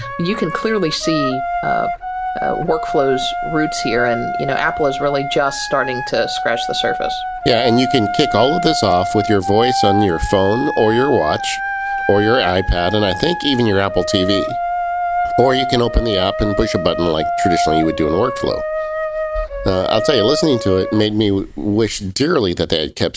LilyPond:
\new Staff \with { instrumentName = "flute" } { \time 4/4 \tempo 4 = 91 cis''4. dis''8 f''4 fis''4 | f''1~ | f''16 gis''4 fis''2 f''8.~ | f''2~ f''16 g''4 gis''8.~ |
gis''4~ gis''16 g''4.~ g''16 gis''4~ | gis''4 dis''4 f''2 | dis''2 f''4 cis''4 | dis''4. cis''8 dis''4 cis''4 | }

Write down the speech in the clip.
You can clearly see uh, uh, workflow's roots here. And, you know, Apple is really just starting to scratch the surface. Yeah. And you can kick all of this off with your voice on your phone or your watch or your iPad. And I think even your Apple TV. Or you can open the app and push a button like traditionally you would do in workflow. Uh, I'll tell you, listening to it made me wish dearly that they had kept